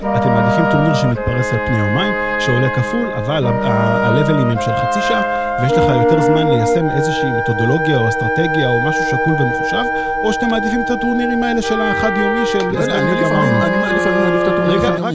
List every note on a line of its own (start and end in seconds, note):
0.00 1.12 G3
0.00 1.15 A#3
0.00 1.15 A#4
0.00 1.13 D#5
1.12 3.39 G#3
1.12 5.67 D#4
1.12 3.42 G#4
1.12 3.40 C5
3.40 4.53 G3
3.40 4.55 A#4
3.40 4.53 D#5
4.53 5.67 G#3
4.53 5.68 C5
4.53 6.80 F5
5.67 6.78 A#3
5.67 6.80 D4
5.67 11.60 A#4
6.78 12.73 D#3
6.78 13.86 D#4
6.78 11.61 G5
11.60 12.73 G4
11.60 12.73 A#4
12.73 13.30 G#3
12.73 14.98 G#4
12.73 13.87 C5
13.30 13.87 G3
13.86 14.98 F3
13.86 14.98 F4
13.86 14.98 D5